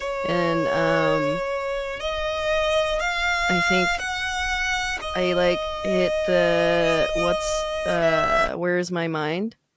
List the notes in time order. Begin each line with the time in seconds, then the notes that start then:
0.00 C#5
2.00 D#5
3.00 F5
3.98 F#5
5.00 D#5
8.01 E5